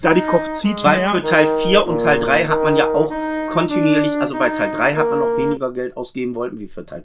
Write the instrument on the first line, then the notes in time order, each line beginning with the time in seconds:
bassoon
0.02 D#4
0.63 G#3
1.22 D#3
1.85 A#2
2.46 D#3
3.09 D#4
3.69 D4
4.32 D#4
4.94 A#3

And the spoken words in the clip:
da die Kopf zieht Weil mehr. für Teil 4 und Teil 3 hat man ja auch kontinuierlich, also bei Teil 3 hat man noch weniger Geld ausgeben wollten wie für Teil